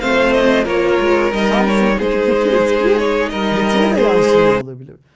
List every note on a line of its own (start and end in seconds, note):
0.00 0.65 A3
0.00 0.65 C4
0.00 0.63 C5
0.00 0.32 F5
0.32 0.65 D#5
0.63 0.98 A#3
0.63 1.31 F4
0.63 1.95 A#4
0.63 1.32 C#5
0.99 1.31 G#3
1.31 1.97 G3
1.31 4.61 D#4
1.31 1.65 D#5
1.67 1.99 C#5
1.97 3.32 G#3
1.97 3.29 G#4
1.97 2.98 C5
2.98 3.29 C#5
3.29 3.98 G3
3.29 3.94 A#4
3.29 3.95 D#5
3.94 4.61 G#3
3.94 4.60 G#4
3.94 4.61 C5